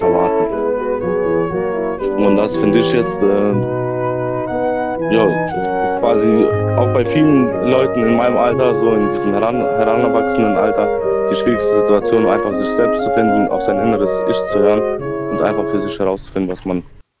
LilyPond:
<<
  \new Staff \with { instrumentName = "flute" } { \time 4/4 \tempo 4 = 120 a'4 b'4 cis''2 | b'4 cis''2 b'4~ | b'4 fis''4 gis''4 fis''4 | dis''2 cis''4 dis''4~ |
dis''4 cis''2 f''4~ | f''2 dis''2 | cis''4 dis''4 f''4 fis''8 f''8 | dis''2 cis''2 | }
  \new Staff \with { instrumentName = "horn" } { \time 4/4 e'4. fis'8 gis'4 fis'8 e'8 | d'4 g'4 fis'2~ | fis'4 b'2 ais'4 | gis'4. fis'8 f'4 ais'4 |
gis'2. cis''4~ | cis''2. c''4 | ais'4 gis'2 cis''4~ | cis''4 c''4 gis'2 | }
  \new Staff \with { instrumentName = "horn" } { \time 4/4 cis'4 b2 ais4 | b2 ais4 dis'4~ | dis'2 e'8 dis'8 cis'4~ | cis'8 ais8 c'4 cis'2 |
c'4 f'2 gis'4~ | gis'4 ais'2 gis'4 | f'4 dis'4 cis'8 dis'8 cis'4 | ais'4 gis'8 fis'8 e'2 | }
  \new Staff \with { instrumentName = "tuba" } { \time 4/4 a4 gis4 fis8 e8 fis4 | g8 fis8 e4 fis4 b,4~ | b,4 b4 e4 fis4 | gis4 gis,4 ais8 gis8 fis4 |
gis4 cis2 cis'4 | c'4 ais8 gis8 g4 gis4 | ais4 c'4 cis'8 c'8 ais8 gis8 | fis4 gis4 cis2 | }
>>